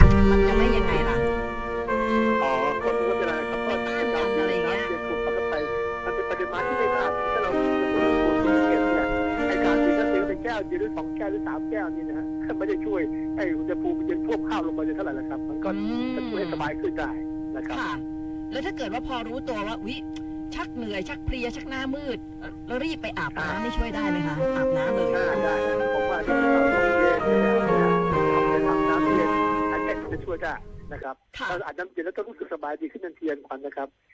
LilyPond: <<
  \new Staff \with { instrumentName = "trumpet" } { \time 4/4 \tempo 4 = 64 d''2 c''4 d''4~ | d''2. c''8 d''8 | dis''4 f''2 g''4~ | g''1~ |
g''1~ | g''1~ | g''2. gis''8 g''8 | f''4 dis''8 cis''8 c''8 cis''8 c''4 | }
  \new Staff \with { instrumentName = "horn" } { \time 4/4 ais'2 c''4 ais'4~ | ais'2. gis'4 | g'4 c''4 ais'2~ | ais'1~ |
ais'1~ | ais'1~ | ais'2 c''2 | cis''8 c''8 ais'8 gis'8 g'4 gis'4 | }
  \new Staff \with { instrumentName = "cello" } { \time 4/4 g'4 f'2.~ | f'1 | dis'2 d'4 dis'4~ | dis'1~ |
dis'1~ | dis'1~ | dis'1 | cis'8 f'8 ais4 dis'2 | }
  \new Staff \with { instrumentName = "double bass" } { \time 4/4 g8 a8 ais4 a4 ais4~ | ais2. b4 | c'8 ais8 gis4 ais4 dis4~ | dis1~ |
dis1~ | dis1~ | dis4 dis'8 d'8 c'8 ais8 gis4 | ais8 gis8 g8 f8 dis4 gis4 | }
>>